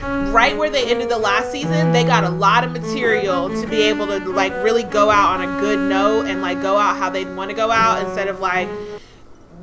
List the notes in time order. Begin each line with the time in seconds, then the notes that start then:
0.01 C#4
0.41 G#3
0.82 A#3
1.22 B3
1.62 E3
2.82 A3
3.08 B3
3.26 C#4
3.47 A3
3.68 D4
4.30 C#4
4.49 B3
4.90 C#4
5.13 D4
5.31 C#4
7.78 F#3
8.58 G#3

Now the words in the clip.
right where they ended the last season, they got a lot of material to be able to like really go out on a good note and like go out how they'd want to go out instead of like